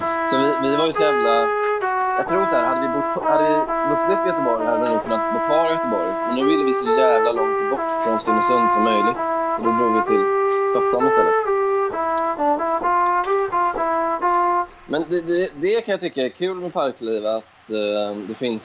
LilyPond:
\new Staff \with { instrumentName = "trombone" } { \time 4/4 \tempo 4 = 131 e'2 gis'2 | fis'4 e'2 dis'4 | e'2 dis'4 e'4~ | e'2 g'4 a'4 |
g'4 e'4 f'2 | e'4 f'4 g'2 | a'4 g'4 e'4 d'8 e'8 | f'4 g'8 f'8 e'4 f'4 | }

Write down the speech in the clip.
så vi, vi var ju så jävla... Jag tror så här, hade vi, bott, hade vi vuxit upp i Göteborg hade vi nog kunnat bo kvar i Göteborg. Men nu ville vi så jävla långt bort från Stenungsund som möjligt. Så då drog vi till Stockholm istället. Men det, det, det kan jag tycka är kul med Parkliv, att eh, det finns